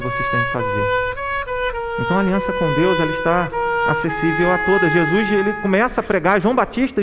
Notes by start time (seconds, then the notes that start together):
0.00 C#5
0.57 B4
1.16 C#5
1.46 B4
1.72 A#4
2.32 B4
3.52 A#4
4.07 G#4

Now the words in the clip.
vocês têm que fazer. Então a aliança com Deus ela está acessível a todas. Jesus ele começa a pregar, João Batista